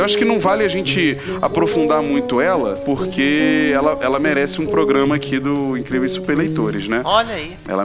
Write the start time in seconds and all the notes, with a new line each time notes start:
0.00 G#3
0.43 C#4
0.84 C#3
1.25 F#3
1.51 G#3
1.71 A#3
2.12 B3
2.53 C#4
2.97 F#3
3.38 C4
3.80 C#4
4.22 F#3
4.65 G#3
5.05 C#3
5.90 F#3
6.31 D#3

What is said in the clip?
Eu acho que não vale a gente aprofundar muito ela, porque ela, ela merece um programa aqui do Incríveis Super Leitores, né? Olha aí. Ela